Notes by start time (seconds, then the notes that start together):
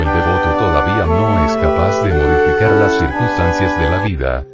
0.00 B3 D4 D5 G5
0.56 F#5
1.04 A3 A4 C#5 E5
1.57 G4 B4
2.08 D4 F#4 A4 F#5
2.59 C#4 E4
3.06 B3 D4 B4 G#5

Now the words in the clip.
el devoto todavía no es capaz de modificar las circunstancias de la vida,